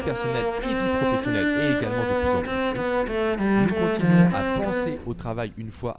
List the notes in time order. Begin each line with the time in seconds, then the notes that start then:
0.00 A#3
0.62 C4
1.23 D4
1.83 B3
2.45 C4
2.76 B3
3.07 A3
3.38 G3
3.70 A3
4.00 F3
4.31 C4
4.64 B3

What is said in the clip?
personnelle et vie professionnelle est également de plus en plus floue, nous continuons à penser au travail une fois